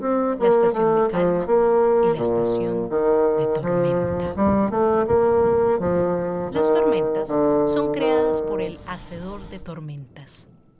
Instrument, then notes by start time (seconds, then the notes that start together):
bassoon
0.00 C4
0.39 A#3
0.72 A3
1.12 F3
1.46 A#3
2.16 A#2
2.89 D#3
3.62 F3
4.36 G3
4.70 A3
5.07 A#3
5.79 F3
6.52 D#3
7.27 D3
7.97 D#3